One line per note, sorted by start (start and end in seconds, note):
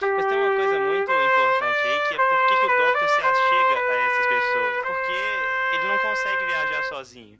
0.01 1.07 G4
1.07 1.60 C5
1.60 2.14 D5
2.17 2.67 C5
2.67 2.94 B4
2.94 3.21 D5
3.22 3.75 C5
3.75 4.82 B4
4.83 6.94 C5